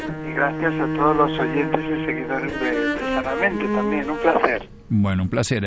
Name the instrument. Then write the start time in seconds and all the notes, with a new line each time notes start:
cello
0.00 D#4
0.08 D#3
2.52 D#4
2.73 D4
2.99 C4
3.25 A#3
3.52 G#3
4.02 A#3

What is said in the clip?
Y gracias a todos los oyentes y seguidores de, Sanamente también, un placer. Bueno, un placer.